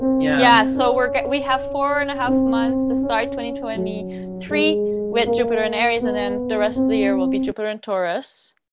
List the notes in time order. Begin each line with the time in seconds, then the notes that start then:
0.00 C4
0.75 C#4
2.27 C4
3.01 C#4
3.75 F#3
4.49 G#3
5.25 A#3
6.00 B3
6.75 C4